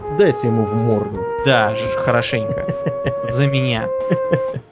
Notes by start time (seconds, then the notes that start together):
0.00 G#4
1.14 A#4
1.51 C5
2.28 C#5
3.79 C5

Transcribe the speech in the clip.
Дайте ему в морду. Да, хорошенько. За меня.